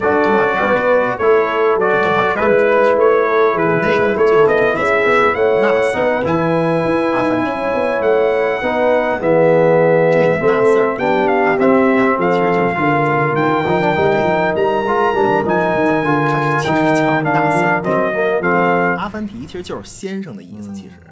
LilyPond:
<<
  \new Staff \with { instrumentName = "trumpet" } { \time 4/4 \tempo 4 = 101 d''2 cis''4 d''4 | b'4 cis''4 b'4 cis''8 dis''8 | e''4 fis''4. gis''4.~ | gis''4. fis''2 e''8~ |
e''2~ e''8 g''8 f''8 e''8~ | e''8 f''2 g''4.~ | g''8 ais''4. gis''2 | g''4 f''4 dis''4 f''4 | }
  \new Staff \with { instrumentName = "horn" } { \time 4/4 a'4 b'4 a'2 | b'4. a'8 gis'8 b'8 a'4 | gis'4 cis''4 b'2~ | b'8 cis''2 b'4 gis'8~ |
gis'4. a'4 g'4.~ | g'8 a'4 ais'2~ ais'8~ | ais'1~ | ais'2. a'4 | }
  \new Staff \with { instrumentName = "trombone" } { \time 4/4 fis'2 e'4 fis'4 | e'1~ | e'2 dis'8 e'4.~ | e'2~ e'8 dis'4 b8~ |
b4. c'4 d'4 c'8~ | c'4. f'4. dis'16 d'16 dis'8~ | dis'4 f'8 d'8 dis'4 f'4 | dis'4 d'4 c'8 ais8 c'4 | }
  \new Staff \with { instrumentName = "tuba" } { \time 4/4 d'8 cis'8 b4 a4 fis4 | gis4 a4 e8 gis8 a8 b8 | cis'8 b8 a4 b8 e4 e'8 | dis'8 cis'8 b8 a4 b4 e8~ |
e4. a4 b4 c'8~ | c'8 f4 d4 dis8 f8 g8 | f8 g8 gis8 g8 f8 dis8 d4 | dis4. f8 fis4 f4 | }
>>